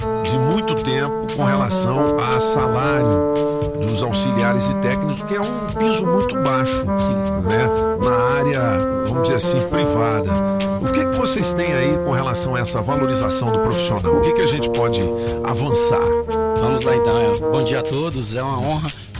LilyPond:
\new Staff \with { instrumentName = "bassoon" } { \time 4/4 \tempo 4 = 107 a2~ a8 g8 fis8 d8 | a4 d2~ d16 g8.~ | g4~ g16 gis4 a8 b8 c'8.~ | c'16 g4 a4 b4 c'8.~ |
c'16 e8 f8 d4 g4 c'8.~ | c'16 f2~ f8. c'4 | a8 f8 ais4 ais,2 | ais4 a4 ais4 dis4 | }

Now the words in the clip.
de muito tempo com relação a salário dos auxiliares e técnicos, que é um piso muito baixo, Sim. né? Na área, vamos dizer assim, privada. O que que vocês têm aí com relação a essa valorização do profissional? O que que a gente pode avançar? Vamos lá então. é. Bom dia a todos. É uma honra